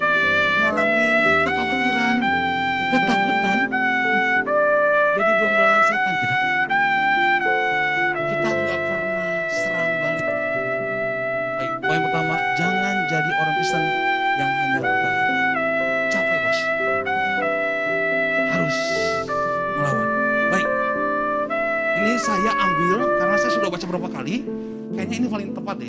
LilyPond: \new Staff \with { instrumentName = "trumpet" } { \time 4/4 \tempo 4 = 81 d''4 e''4 fis''4 g''4~ | g''4 fis''4 d''4 e''4 | fis''4 g''4 fis''4 e''4~ | e''1 |
fis''2 g''2 | fis''4 e''2 fis''8 e''8~ | e''2 d''2~ | d''4 e''4 cis''4 d''4 | }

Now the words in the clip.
Ngalamin kekhawatiran. Ketakutan. Jadi bulan-bulanan setan kita. Kita nggak pernah serang balik. Baik, poin pertama, jangan jadi orang Kristen yang hanya bertahan. Capek bos harus melawan. Baik. Ini saya ambil karena saya sudah baca berapa kali. Kayaknya ini paling tepat deh.